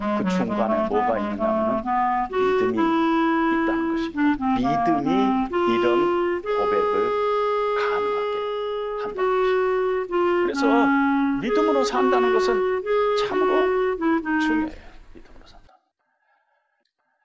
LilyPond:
\new Staff \with { instrumentName = "clarinet" } { \time 4/4 \tempo 4 = 131 gis8 fis8 gis8 a8 b8 gis8 a4 | b4 fis'4 e'2~ | e'4 d'8 c'8 ais4 c'4 | f'2 gis'2~ |
gis'1 | fis'2 f'4 cis'4~ | cis'4 gis'4 fis'2 | gis'4 fis'4. e'8 dis'4 | }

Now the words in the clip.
그 중간에 뭐가 있느냐 하면은 믿음이 있다는 것입니다. 믿음이 이런 고백을 가능하게 한다는 것입니다. 그래서 믿음으로 산다는 것은 참으로 중요해요. 믿음으로 산다.